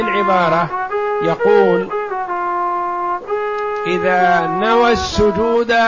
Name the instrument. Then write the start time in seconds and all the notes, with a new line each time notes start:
trombone
0.00 F4
0.69 F#4
0.90 G#4
1.38 A#4
1.90 G#4
2.10 F#4
2.28 F4
3.27 G#4
4.19 F#4
5.11 E4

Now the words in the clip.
العبارة يقول إذا نوى السجود